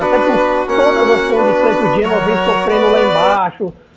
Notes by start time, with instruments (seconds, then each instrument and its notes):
0.00 bassoon B3, trombone D4, violin F#4 B4
0.67 bassoon A#3, trombone C#4, violin F#5
1.32 bassoon B3, trombone D4, violin B4
2.02 bassoon F#3, trombone F#4, violin A#4 C#5
2.69 bassoon B3, violin B4 D5